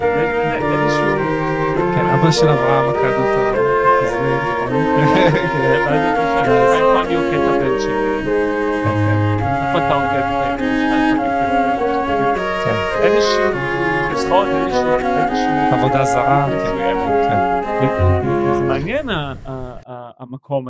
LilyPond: <<
  \new Staff \with { instrumentName = "flute" } { \time 4/4 \tempo 4 = 102 f''4 d''4 c''2 | d''4 dis''4 c''4 cis''4 | c''4 ais'4 f''4. dis''8 | cis''2 c''2 |
f''2 gis''4 f''4 | fis''8 f''8 dis''2 cis''4~ | cis''4 dis''8 f''8 fis''4 f''4 | dis''8 f''16 fis''16 f''4 dis''4 cis''4 | }
  \new Staff \with { instrumentName = "flute" } { \time 4/4 ais'2. a'4 | ais'2 c''4 ais'4 | a'4 ais'4 a'8 ais'8 c''4 | f'4 ais'4 gis'2~ |
gis'1 | cis''2 c''4 gis'4 | fis'2 gis'2 | ais'4 gis'4. fis'8 f'4 | }
  \new Staff \with { instrumentName = "cello" } { \time 4/4 d'8 dis'8 f'4 g'4 f'4~ | f'4 g'4 f'2 | dis'4 f'4 dis'8 cis'8 c'4 | cis'4 dis'2. |
cis'2 dis'4 cis'4~ | cis'4 ais'4 gis'8 fis'8 f'4 | cis'4 b8 cis'8 dis'4 cis'4~ | cis'2 c'4 gis4 | }
  \new Staff \with { instrumentName = "tuba" } { \time 4/4 ais4 d4 dis4 f4 | ais4 g4 a4 ais4 | c'4 cis'4 c'8 ais8 a4 | ais8 gis8 g4 gis4 gis,4 |
cis4 cis'4 c'4 cis'8 c'8 | ais8 gis8 fis4 gis4 cis4 | ais4 b4 c'4 cis'4 | fis4 gis8 fis8 gis8 fis,8 cis4 | }
>>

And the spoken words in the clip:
ויש בזה איזשהו... כן, אבא של אברהם עקד אותו, ואז כן. ואז אתה שואל איפה אני עוקד את הבן שלי, כן. כן. איפה אתה עוקד את הילדים שלך, איפה אני עוקד את הילדים שלי, כאילו, כן. איזשהו נוסחאות, איזשהו, איזשהו, עבודה זרה, כן, כן. וזה מעניין המקום